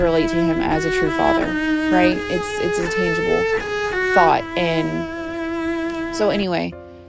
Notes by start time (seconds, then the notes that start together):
0.00 E4
0.73 F#4
1.06 E4
1.44 D#4
2.12 G#4
2.86 A4
3.60 G#4
3.92 F#4
4.28 E4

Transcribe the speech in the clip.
relate to him as a true father, right? It's it's a tangible thought and so anyway,